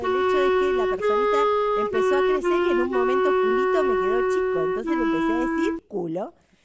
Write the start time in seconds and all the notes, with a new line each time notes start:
0.01 F#4
0.99 G#4
1.90 F#4
2.41 F4
2.89 F#4
4.82 E4